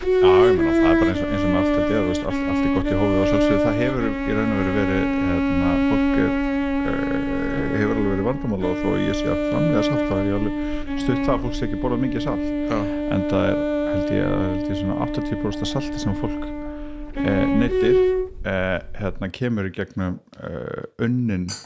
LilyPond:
\new Staff \with { instrumentName = "viola" } { \time 4/4 \tempo 4 = 105 fis'4 e'4 d'2 | cis'4 d'2 cis'4~ | cis'1~ | cis'2. d'4~ |
d'2. cis'4 | d'1~ | d'1~ | d'2 cis'4 fis'4 | }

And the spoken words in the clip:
Já, ég menna, og það er bara eins og, eins og með allt held ég, þú veist, allt, allt er gott í hófi og sjálfsögðu, það hefur í raun og verið verið hérna, fólk er uh, hefur alveg verið vandamál og þó ég sé að framlega salt, þá hef ég alveg stutt það að fólk sé ekki borðað mikið salt. Já. en það er, held ég, er held ég svona 80% salti sem fólk uh, neytir uh, hérna kemur í gegnum uh, unnin